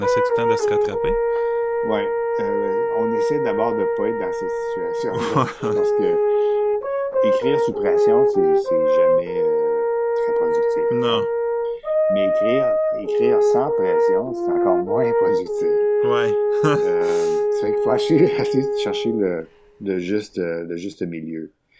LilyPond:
\new Staff \with { instrumentName = "horn" } { \time 4/4 \tempo 4 = 99 b'8 ais'8 gis'8 ais'2~ ais'8~ | ais'1~ | ais'4~ ais'16 gis'2 cis''8 c''16~ | c''16 ais'8 gis'4 g'8 c''4 ais'8.~ |
ais'2.~ ais'8 dis''8~ | dis''4. gis'4 ais'4 f'8~ | f'8 ais'4 gis'2~ gis'8~ | gis'1 | }